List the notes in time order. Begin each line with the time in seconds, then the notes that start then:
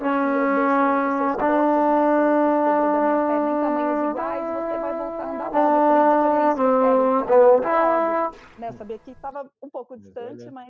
0.00 C#4
1.40 D4
4.16 E4
5.52 D4
6.56 C4
7.28 B3
7.62 E4